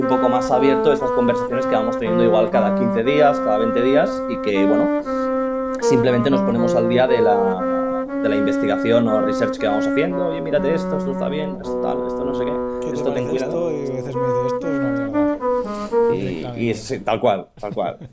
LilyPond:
\new Staff \with { instrumentName = "bassoon" } { \time 4/4 \tempo 4 = 119 c'4 a4 b4 c'4 | f4 g4 c'2~ | c'4 d'4 c'4. ais8 | gis8 g8 f4 ais4 c'4 |
cis'2 c'4 cis'4 | cis4 fis2 b,4~ | b,1 | b4 cis'4 d'8 b8 gis8 ais8 | }